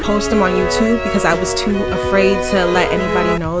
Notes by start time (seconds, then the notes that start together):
0.00 C#4 G#4 C#5 E5
0.43 B3
0.86 A#3 F#4
1.70 B3 B4 D#5
2.54 A#3 G#4
2.95 G#3 E5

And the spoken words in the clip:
post them on youtube because i was too afraid to let anybody know